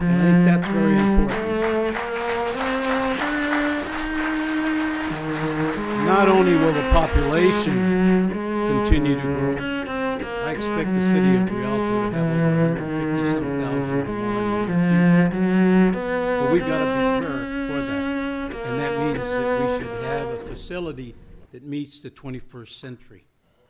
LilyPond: \new Staff \with { instrumentName = "cello" } { \time 4/4 \tempo 4 = 94 f4 g4 a4 ais4 | c'4 d'4 dis'2 | dis4 gis4 cis'8 c'8 ais8 gis8 | fis4 gis4 cis4 cis'8 c'8 |
ais8 gis8 fis4 gis4 e4 | dis4 cis4 gis4 f4 | fis4 b4 c'4 cis'4~ | cis'4 ais4 b4 ais4 | }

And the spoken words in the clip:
And I think that's very important. Not only will the population continue to grow, I expect the city of Rialto to have over 150 some thousand or more in the near future. But we've got to be prepared for that. And that means that we should have a facility that meets the 21st century.